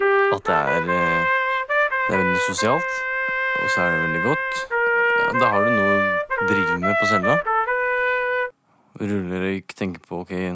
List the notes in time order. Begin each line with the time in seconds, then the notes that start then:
0.00 G4
0.45 A4
0.65 B4
0.87 C5
1.68 D5
1.91 C5
2.12 B4
2.57 C5
4.70 A#4
5.33 C5
5.52 D5
6.29 C5
6.37 A#4
6.81 E5
7.21 D5
7.45 A4
7.66 B4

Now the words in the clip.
at det er, eh, det er veldig sosialt, og så er det veldig godt. Da har du noe å drive med på cella rullerøyk, tenke på ok,